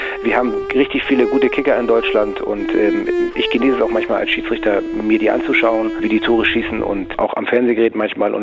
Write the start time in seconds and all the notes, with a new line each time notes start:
0.00 G4
1.03 G#4
1.53 G4
2.57 E4
3.04 F4
3.34 A4
3.57 G4
3.83 F4
4.10 E4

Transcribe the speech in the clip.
Wir haben richtig viele gute Kicker in Deutschland und ähm, ich genieße es auch manchmal als Schiedsrichter, mir die anzuschauen, wie die Tore schießen und auch am Fernsehgerät manchmal und